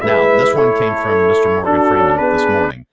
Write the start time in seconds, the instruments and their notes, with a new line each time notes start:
0.00 tuba G#3, trombone E4, horn B4, trumpet E5
0.52 tuba A3, horn A4, trumpet C#5
1.63 trombone D4, tuba D4, horn F#4, trumpet A4
1.94 tuba C#4
2.17 tuba B3, horn G#4, trumpet B4